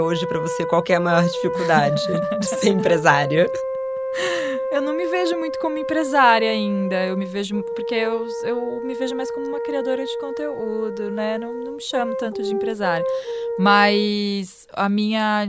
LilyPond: \new Staff \with { instrumentName = "horn" } { \time 4/4 \tempo 4 = 136 b'2 c''4 b'4 | d''4. c''8 a'4 c''4~ | c''1~ | c''1~ |
c''4 ais'2.~ | ais'1~ | ais'2. c''4 | g'4 c''4 ais'2 | }